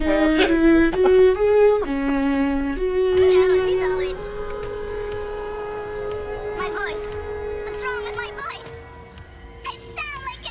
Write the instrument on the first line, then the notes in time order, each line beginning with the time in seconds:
viola
0.00 D#4
0.46 E4
0.93 F#4
1.35 G#4
1.85 C#4
2.77 F#4
4.15 G#4